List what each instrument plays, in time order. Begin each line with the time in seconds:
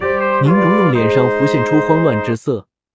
0.00 tuba G3, trombone G4, horn C5, trumpet D5
0.20 trumpet C5
0.46 trombone F4, horn B4, trumpet D5
0.93 tuba G#3, trombone D#4, trumpet C5, horn C5